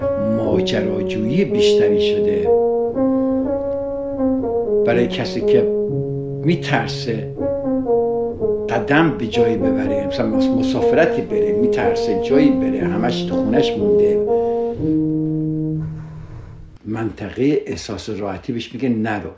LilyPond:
\new Staff \with { instrumentName = "tuba" } { \time 4/4 \tempo 4 = 122 cis'4 fis2 gis4~ | gis4 ais4 c'4 cis'4~ | cis'8 c'8 ais8 gis8 fis4 gis4 | cis2. cis'8 c'8 |
ais4 gis2 ais8 c'8 | cis'4 c'4 ais4 gis4 | ais4 c'4 f4 c'8 ais8 | gis4 ais4 dis2 | }